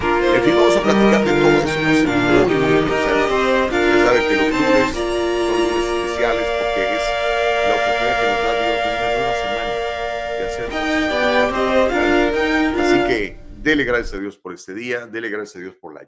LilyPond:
<<
  \new Staff \with { instrumentName = "violin" } { \time 4/4 \tempo 4 = 146 ais'8 c''8 d''4 dis''4 f''4 | g''4 f''4 dis''2~ | dis''4 f''4 g''4 a''4 | ais''2. f''4~ |
f''1~ | f''1~ | f''2 g''2 | dis''4 f''4 g''4 f''4 | }
  \new Staff \with { instrumentName = "violin" } { \time 4/4 f'4 ais'2.~ | ais'4. gis'8 g'4 ais'4 | c''4 ais'2 c''4 | d''1~ |
d''1~ | d''1~ | d''2 dis''4 d''4 | c''4 ais'2. | }
  \new Staff \with { instrumentName = "viola" } { \time 4/4 d'8 dis'8 f'4 g'4 f'4 | dis'4 d'4 dis'4 g'4~ | g'4 f'4 dis'2 | f'2. ais'4~ |
ais'1~ | ais'1~ | ais'2. g'4~ | g'4 f'4 dis'4 f'4 | }
  \new Staff \with { instrumentName = "cello" } { \time 4/4 ais2 g4 d4 | dis4 ais,4 dis4 dis'8 d'8 | c'4 d'4 dis'4 c'4 | ais1~ |
ais1~ | ais1~ | ais2 dis'4 b4 | c'4 d'4 dis'4 d'4 | }
>>